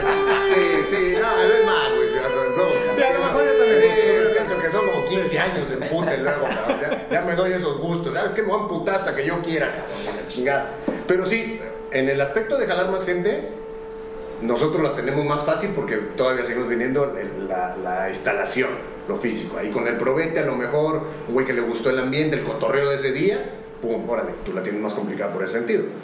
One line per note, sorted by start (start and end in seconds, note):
0.00 1.08 G4
1.11 2.22 A4
2.23 3.33 B4
3.33 4.44 A4
4.45 5.55 B4
5.55 24.43 A4